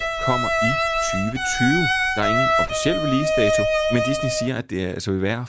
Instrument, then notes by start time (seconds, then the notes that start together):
violin
0.00 E5
1.35 F#5
2.22 E5
2.68 D#5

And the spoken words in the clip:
kommer i 2020. Der er ingen officiel release dato, men Disney siger, at det altså vil være at